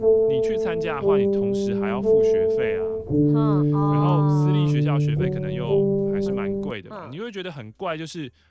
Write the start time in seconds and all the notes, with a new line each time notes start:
0.00 A3
1.01 G3
2.02 A3
3.09 D3
5.18 F#3
5.67 G3